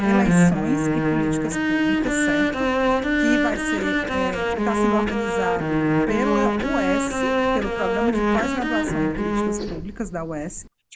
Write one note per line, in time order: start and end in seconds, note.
0.00 0.25 G3
0.27 0.52 F3
0.52 1.51 D#3
1.51 2.02 D#4
2.07 2.53 D4
2.53 3.03 C4
3.03 3.53 D4
3.56 3.81 D#4
3.82 4.07 D4
4.08 4.33 C4
4.33 4.56 A#3
4.56 5.07 G#3
5.10 5.59 A#3
5.59 6.08 D#3
6.08 6.59 G#3
6.62 7.10 C#4
7.10 7.61 C4
7.63 8.13 A#3
8.13 8.39 G#3
8.40 8.62 C#4
8.62 8.87 D#4
8.89 9.14 D#3
9.16 9.67 G#3